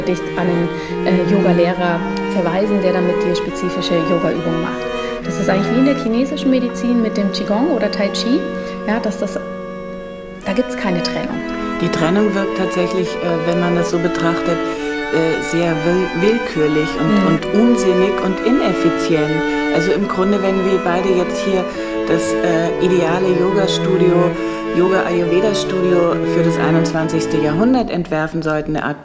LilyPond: <<
  \new Staff \with { instrumentName = "violin" } { \time 4/4 \tempo 4 = 69 ais'2. b'4 | cis''4 dis''4 e''4 cis''4~ | cis''1 | dis''4 e''4 cis''4 d''4 |
e''4 fis''4 g''4 fis''8 e''8 | d''4 e''4 fis''4 e''4 | d''4 cis''4 b'2 | cis''4 d''8 cis''8 b'4 a'4 | }
  \new Staff \with { instrumentName = "violin" } { \time 4/4 g'4 gis'4 ais'4 gis'4 | fis'2 gis'4 fis'4~ | fis'1~ | fis'4 e'2 b'4 |
a'2 b'4 cis''4 | b'4. a'4. b'4~ | b'4 a'2 gis'4 | a'2 gis'4 e'4 | }
  \new Staff \with { instrumentName = "viola" } { \time 4/4 dis'4 f'4 dis'2 | cis'4 b8 ais8 b4 ais4~ | ais1 | b2 a4. gis8 |
e'4 d'2 cis'4 | fis'4 e'4 d'4 b4~ | b4 e'4 fis'4 e'4~ | e'4 fis'4 e'8 d'8 cis'4 | }
  \new Staff \with { instrumentName = "cello" } { \time 4/4 dis4 f4 g4 gis4 | ais4 b4 e4 fis4~ | fis1 | b4 gis4 a4 b4 |
cis'4 d'4 b4 ais4 | b4 cis'4 d'4 gis4~ | gis4 a4 d4 e4 | a4 d4 e4 a,4 | }
>>